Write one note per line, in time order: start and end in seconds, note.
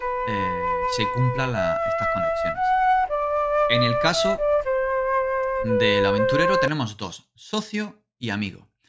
0.00 1.52 B4
1.53 2.55 E5
2.55 3.06 F#5
3.08 4.11 D5
4.11 4.37 E5
4.37 4.63 D5
4.64 5.66 C5
5.66 6.17 B4
6.17 6.68 C5